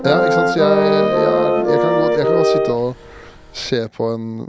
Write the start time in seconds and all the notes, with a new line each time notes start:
0.00 F3 C4 A4 F5
0.55 G3 G4 A#4 D#5
1.08 A3 F4 C5
1.63 A#3 A#4 D5
2.19 D#3 G4 D#5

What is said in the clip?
Ja, ikke sant? Så jeg, jeg, jeg, kan, godt, jeg kan godt sitte og se på en